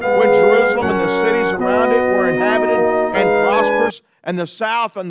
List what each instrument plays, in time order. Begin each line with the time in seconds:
0.00 tuba G#3, trombone B3, horn G#4, trumpet F5
0.78 tuba F#3, trombone C#4, horn A#4, trumpet F#5
1.56 tuba B3, trombone B3, horn F#4, trumpet D#5
2.35 trombone D#4
2.74 tuba A#3
3.12 tuba G#3, horn B4, trumpet F5
3.51 trombone D4, trumpet G#5